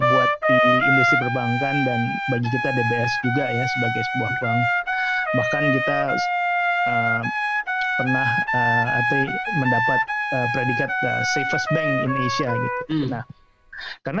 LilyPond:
\new Staff \with { instrumentName = "trumpet" } { \time 4/4 \tempo 4 = 149 d''4 dis''4 f''4 g''4~ | g''2 gis''2 | fis''2. f''4 | fis''4 dis''2 f''4~ |
f''2 gis''4 fis''4 | gis''4 a''4 gis''4 fis''8 gis''8 | a''4 gis''2 fis''4~ | fis''4 dis''4 cis''4 b'4 | }